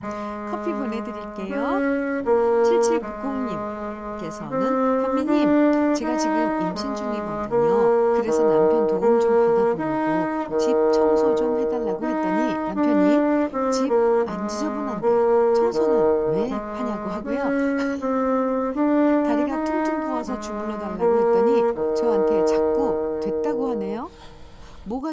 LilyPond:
\new Staff \with { instrumentName = "bassoon" } { \time 4/4 \tempo 4 = 80 gis2 cis'4 ais4 | gis2 c'4 d'4 | dis'4 gis4 ais4 dis4 | ais4 dis'4 dis2 |
dis'4 d'4 c'8 ais8 gis4 | ais4 dis4 gis4 cis'4 | c'4 d'4 dis'4 gis4 | ais4 dis2. | }